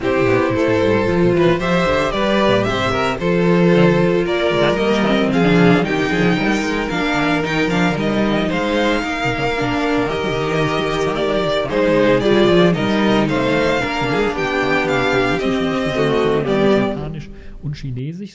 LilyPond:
<<
  \new Staff \with { instrumentName = "violin" } { \time 4/4 \tempo 4 = 113 c''2. e''4 | d''4 e''4 c''2 | d''4 dis''4 f''4 g''4~ | g''4 f''4 g''8 f''8 dis''4 |
f''2. dis''4~ | dis''4 d''4 c''4 d''4 | dis''4 f''2 g''4 | f''4 dis''2 d''4 | }
  \new Staff \with { instrumentName = "violin" } { \time 4/4 g'4 a'4. b'8 c''4 | b'4 c''8 ais'8 a'2 | ais'2 gis'4 g'8 gis'8 | ais'1 |
c''4 ais'2.~ | ais'2 gis'2 | ais'4 c''4 ais'8 gis'8 g'4~ | g'2 fis'4 g'4 | }
  \new Staff \with { instrumentName = "viola" } { \time 4/4 e'2 f'4 g'4~ | g'2 f'2~ | f'4 ais8 c'8. d'8. dis'4~ | dis'4 d'4 dis'8 d'8 dis'4~ |
dis'2 d'4 g'4~ | g'2 dis'4 f'4 | dis'2 d'2~ | d'4 c'4 a4 b4 | }
  \new Staff \with { instrumentName = "cello" } { \time 4/4 c'8 b8 a8 g8 f8 e8 f8 d8 | g4 c4 f2 | ais8 gis8 g4 f4 dis8 f8 | g8 gis8 ais4 dis8 f8 g4 |
gis4 ais2 dis4~ | dis2 gis4 g8 f8 | g4 a4 ais4 b4~ | b4 c'2 g4 | }
>>